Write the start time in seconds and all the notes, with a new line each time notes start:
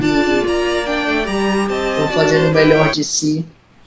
0.00 D4 F4 D5 A5
0.46 A#3 A#5
0.86 D4 G5
1.06 A3
1.23 G3 G4 A#5
1.68 C4 D#5 A5
2.09 D4 F#4 D5
2.34 C5
2.52 E4 G4 B4 G5
2.70 E4 C#5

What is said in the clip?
que estão fazendo o melhor de si